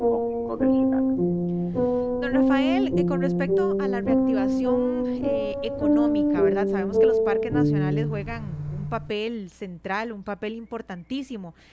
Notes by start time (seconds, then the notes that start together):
0.00 A#3
0.59 C4
1.16 F3
1.75 B3
2.31 C4
2.92 F3
3.47 G3
4.06 C4
4.63 B3
5.22 C#4
5.80 D4
6.36 G3
6.92 A3
7.51 D3